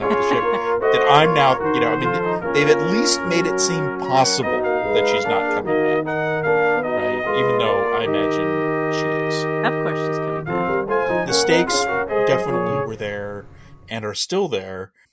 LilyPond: <<
  \new Staff \with { instrumentName = "trumpet" } { \time 4/4 \tempo 4 = 149 cis''2 dis''4 cis''4 | c''2 ais'2~ | ais'2 ais''8 fis''8 dis''8 f''8~ | f''2 dis''4 fis''4 |
f''4 dis''2 d''4 | dis''1~ | dis''2 f''4 gis''4 | fis''4 f''4 dis''4 cis''4 | }
  \new Staff \with { instrumentName = "horn" } { \time 4/4 gis'4 ais'4 c''4 ais'4~ | ais'4 a'4 f'2 | fis'2~ fis'8 ais'8 fis'4 | b'4 ais'8 gis'8 fis'4 ais'4~ |
ais'4 fis'4 b'4 ais'4~ | ais'1~ | ais'2 a'8 ais'8 c''4 | ais'4 gis'8 ais'8 c''4 cis''4 | }
  \new Staff \with { instrumentName = "trombone" } { \time 4/4 f'2 fis'4 f'4 | fis'4 f'8 dis'8 cis'2~ | cis'2. dis'4~ | dis'4 d'4 ais4 dis'4 |
d'4 dis'4 f'2 | g'1~ | g'2 c'4 f'8 dis'8 | cis'8 dis'8 f'8 fis'8 gis'2 | }
  \new Staff \with { instrumentName = "tuba" } { \time 4/4 cis'4 ais4 a4 ais4 | dis4 f4 ais2 | fis2. b8 ais8 | gis4 ais4 dis2 |
ais8. b4~ b16 gis4 ais4 | dis1~ | dis2 f8 g8 a8 f8 | ais8 c'8 cis'4 gis8 fis8 f8 cis8 | }
>>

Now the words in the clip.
off the ship. That I'm now, you know, I mean, they've at least made it seem possible that she's not coming back, right? Even though I imagine she is. Of course, she's coming back. The stakes definitely were there and are still there.